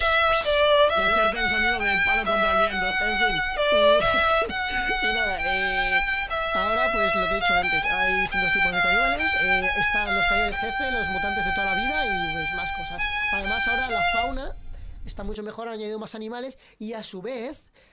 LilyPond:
\new Staff \with { instrumentName = "violin" } { \time 4/4 \tempo 4 = 134 e''4 d''4 e''4 fis''4 | g''4 e''4 fis''2 | d''4 e''4 fis''2 | g''2 e''2~ |
e''8 f''8 g''8 gis''4 g''4 f''8~ | f''8 g''4 gis''4 f''4 g''8~ | g''1~ | g''4 gis''4 g''4 f''4 | }